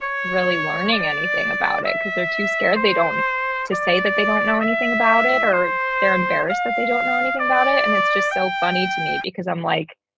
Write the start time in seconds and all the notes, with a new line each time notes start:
0.00 C#5
0.91 D5
1.84 E5
2.75 C5
3.71 D5
4.60 E5
5.53 C5
6.48 F5
7.38 D5
8.31 G5